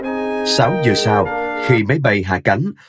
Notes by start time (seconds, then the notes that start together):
0.00 C4 D#4 G#4 G#5
0.61 A#3 A#4 G5
0.94 G#3
1.22 A#3 D4 F5
1.52 G#4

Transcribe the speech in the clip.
6 giờ sau, khi máy bay hạ cánh,